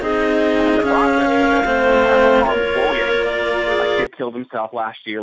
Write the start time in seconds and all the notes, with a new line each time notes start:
0.00 C4 D#4 G#4 D#5
0.80 C#4 F5
1.25 A#4
1.64 A3 C4 C5
2.43 A#3 F4 A#4 C#5
3.24 D5
3.66 G#4